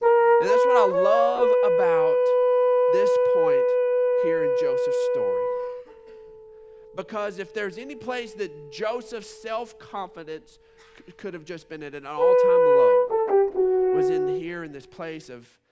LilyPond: \new Staff \with { instrumentName = "horn" } { \time 4/4 \tempo 4 = 133 ais'4 b'4 cis''4 b'4~ | b'1~ | b'1~ | b'4 a'2.~ |
a'1~ | a'1~ | a'2. b'4~ | b'4 a'8 g'8 fis'2 | }